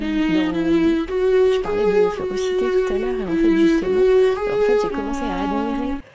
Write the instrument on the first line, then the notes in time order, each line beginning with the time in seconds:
viola
0.00 D#4
0.53 E4
1.08 F#4
1.63 G#4
2.16 F#4
3.28 E4
3.82 F#4
4.36 G#4
4.91 C#4